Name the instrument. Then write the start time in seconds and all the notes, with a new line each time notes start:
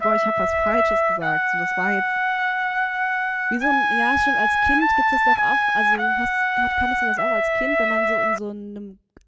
trumpet
0.00 E5
1.21 F#5
3.60 G#5
4.80 A5
5.37 G#5
5.98 F#5
7.17 E5